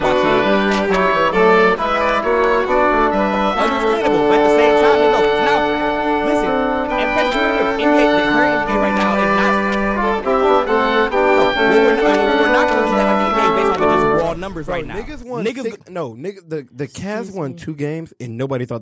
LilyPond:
<<
  \new Staff \with { instrumentName = "oboe" } { \time 4/4 \tempo 4 = 135 b'2 cis''4 d''4 | e''8 d''8 cis''4 d''4 e''4~ | e''4 fis''2.~ | fis''2.~ fis''8 g''8~ |
g''4. fis''2 d''8~ | d''2. e''4 | fis''4 g''2 fis''4~ | fis''4 e''2 d''4 | }
  \new Staff \with { instrumentName = "violin" } { \time 4/4 fis'4 g'2 a'4 | b'4 fis'2 b'4 | a'1~ | a'2.~ a'8 b'8~ |
b'8 a'2. b'8~ | b'2~ b'8 a'8 g'4 | a'4 g'4 a'2 | b'2 a'8 g'8 fis'4 | }
  \new Staff \with { instrumentName = "trombone" } { \time 4/4 d'2 e'4 a4 | e'2 d'2 | cis'4 d'2.~ | d'1~ |
d'8 e'4 d'2~ d'8~ | d'8 g'2 f'8 e'8 d'8 | c'4 d'4 a4 d'4~ | d'2 cis'4 a4 | }
  \new Staff \with { instrumentName = "bassoon" } { \time 4/4 b8 a8 g4 fis8 e8 fis4 | gis4 ais4 b8 a8 g4 | a4 d2.~ | d4. d'4 c'4 b8~ |
b8 cis'4 d'4 d4 g8~ | g2. c'8 b8 | a4 b4 cis'4 d'8 cis'8 | b8 a8 g4 a4 d4 | }
>>